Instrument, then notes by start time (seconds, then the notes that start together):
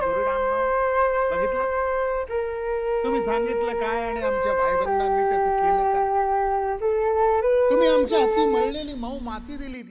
flute
0.00 C5
2.29 A#4
4.21 C5
4.84 G4
6.80 A4
7.41 B4
8.09 A4